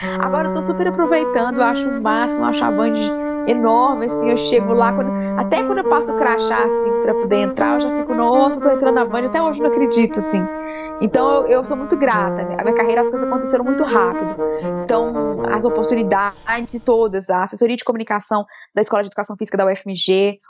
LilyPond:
\new Staff \with { instrumentName = "bassoon" } { \time 4/4 \tempo 4 = 119 fis2 b4 cis'4 | d'1 | d4 g2 c'8 ais8 | a4 ais4. c'8 d'4 |
dis'8 d'8 c'8 ais8 gis4 ais4 | dis'2 dis4 gis4 | f4 ais4 c'4 cis'8 ais8 | dis'8 dis8 f8 dis8 d8 ais,8 dis4 | }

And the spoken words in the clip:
Agora eu tô super aproveitando, eu acho o máximo, eu acho a Band enorme, assim, eu chego lá, quando, até quando eu passo o crachá, assim, pra poder entrar, eu já fico, nossa, tô entrando na Band, até hoje eu não acredito, assim. Então, eu, eu sou muito grata, a minha carreira, as coisas aconteceram muito rápido. Então, as oportunidades todas, a assessoria de comunicação da Escola de Educação Física da UFMG,